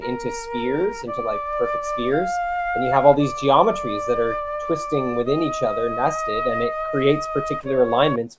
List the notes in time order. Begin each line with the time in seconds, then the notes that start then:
0.00 A#4
1.06 D5
2.11 F5
3.18 D5
5.24 D#5
7.64 C#5